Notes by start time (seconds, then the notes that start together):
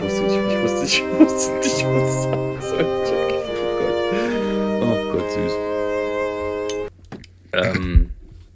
0.00 G3 G4 B4 D5
0.46 F4
0.87 C4 D#4 G4 C5
1.72 C3
2.58 C4 G4 C5 D#5
3.04 A#3
3.43 G#3 F4 A#4 D5
4.30 G3 D#4 D#5
5.16 G#3 G#4 C5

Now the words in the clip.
wusste nicht, ich wusste nicht, ich wusste nicht, was ich sagen sollte. Ich hab, oh Gott. Oh Gott, süß. Ähm,